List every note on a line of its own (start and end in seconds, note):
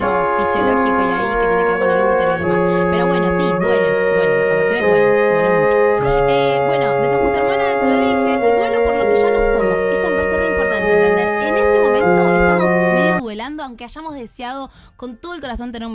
0.00 0.60 C#4
0.00 1.79 F4
0.00 1.20 G#4
0.00 3.59 C#5
0.61 1.19 C4
1.19 2.39 A#3
1.19 1.78 A#4
1.78 2.40 F#4
1.78 2.38 C5
2.39 3.59 F3
2.39 3.61 G#4
2.39 4.80 C#5
3.59 4.79 F#3
3.59 4.80 A#4
3.59 5.99 D#5
4.80 5.99 G#3
4.80 8.40 G#4
4.80 6.00 C5
5.99 7.19 C#3
5.99 11.42 C#5
5.99 9.59 F5
7.21 7.80 C#4
7.80 8.39 C4
8.39 8.99 A#3
8.39 10.78 A#4
9.00 9.58 G#3
9.58 10.78 F#3
9.58 11.99 D#5
10.78 11.99 G#3
10.78 12.58 G#4
11.43 13.20 C5
12.00 13.20 F3
12.00 12.59 F5
12.59 13.20 F#4
12.59 13.19 D#5